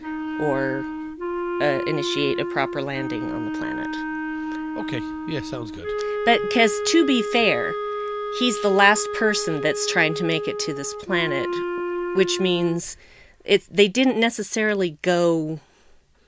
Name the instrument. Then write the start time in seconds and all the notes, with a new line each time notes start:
clarinet
0.00 D#4
1.17 F4
2.90 D#4
5.80 G#4
11.06 F4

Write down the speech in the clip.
or uh, initiate a proper landing on the planet. okay, yeah, sounds good. But because to be fair, he's the last person that's trying to make it to this planet, which means it's they didn't necessarily go.